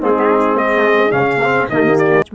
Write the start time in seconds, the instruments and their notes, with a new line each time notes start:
0.00 tuba G#3, trombone C4, horn D#4, trumpet G#4
0.57 horn G#4, trumpet D#5
1.11 tuba C#3, trombone C#4, trumpet F5
1.43 trombone C4
1.69 tuba D#3, trombone A#3, horn G4, trumpet D#5
1.98 trumpet D5